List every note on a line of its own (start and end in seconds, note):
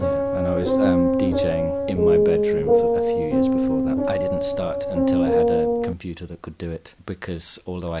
0.00 0.64 C#4
0.64 1.30 C4
1.31 1.96 C#4
1.96 2.62 G#3
2.66 3.30 A#3
3.30 3.96 C4
3.97 4.95 C#4
4.95 5.26 C4
5.26 5.92 A#3